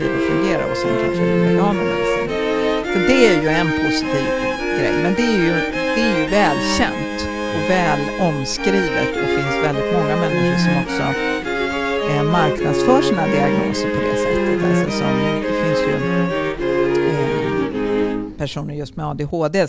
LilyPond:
<<
  \new Staff \with { instrumentName = "violin" } { \time 4/4 \tempo 4 = 105 c''2. cis''4 | dis''4 f''4 g''4 gis''4~ | gis''4 g''4 gis''8. g''16 ais''4 | gis''2. g''4 |
f''4 dis''4 gis''4 fis''4 | f''4 dis''4 cis''2 | c''4. cis''8 dis''4 c''4 | cis''4 c''8 ais'4. gis'4 | }
  \new Staff \with { instrumentName = "violin" } { \time 4/4 g'4 f'4 a'4 ais'4 | a'4 ais'2 c''4 | ais'2 c''4 cis''4 | c''2. ais'4 |
gis'8 ais'8 c''2 ais'4 | gis'8 cis''4 c''8 gis'4 ais'4 | gis'2 ais'4 gis'4~ | gis'8 g'8 gis'4. g'8 dis'4 | }
  \new Staff \with { instrumentName = "viola" } { \time 4/4 e'4 f'2. | dis'4 f'4 dis'2 | f'4 dis'2.~ | dis'2. cis'8 dis'8 |
f'8 g'8 gis'4 f'8 dis'8 cis'8 dis'8 | f'16 fis'16 gis'4 fis'8 f'4 dis'4~ | dis'4 f'4 dis'2 | cis'8 dis'8 f'4 dis'8. cis'16 c'4 | }
  \new Staff \with { instrumentName = "cello" } { \time 4/4 ais4. a8 f4 ais4 | c'4 d'4 dis'4 c'4 | d'4 dis'8 d'8 c'8 ais8 gis8 g8 | gis2. ais8 c'8 |
cis'4 gis4 f4 ais8 c'8 | cis'4 gis4 cis4 g4 | gis4 g8 f8 g4 gis8 c'8 | f8 dis8 cis4 dis4 gis,4 | }
>>